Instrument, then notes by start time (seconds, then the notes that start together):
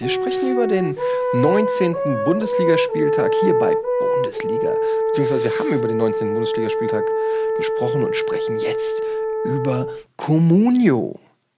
horn
0.01 F#4
0.96 B4
1.92 C#5
2.41 B4
2.88 A4
3.83 B4
4.32 A4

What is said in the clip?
Wir sprechen über den 19. Bundesligaspieltag hier bei Bundesliga. Beziehungsweise wir haben über den 19. Bundesligaspieltag gesprochen und sprechen jetzt über Communio.